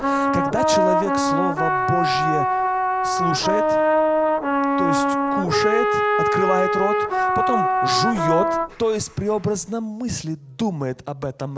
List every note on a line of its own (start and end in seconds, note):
0.00 0.53 C#4
0.53 1.04 D#4
1.04 1.56 C#4
1.56 3.40 F#4
3.41 4.41 D#4
4.41 5.46 C#4
5.50 7.08 G#4
7.10 8.15 F#4
8.16 8.68 E4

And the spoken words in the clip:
Когда человек Слово Божье слушает, то есть кушает, открывает рот, потом жует, то есть при образном мысли думает об этом,